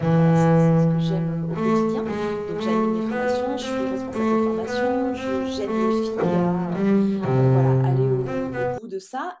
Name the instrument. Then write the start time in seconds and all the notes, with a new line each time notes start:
double bass
0.00 E3
1.55 A3
2.08 G#3
2.60 A3
3.10 B3
3.61 C4
4.14 A3
4.66 B3
5.17 C4
5.67 A3
6.22 F3
6.75 G3
7.24 C3
8.26 C4
8.53 B3